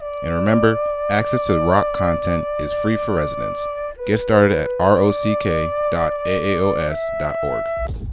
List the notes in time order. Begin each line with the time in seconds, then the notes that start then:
0.00 D5
3.96 B4
4.93 D5
6.89 E5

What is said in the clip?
And remember, access to ROCK content is free for residents. Get started at rock.aaos.org.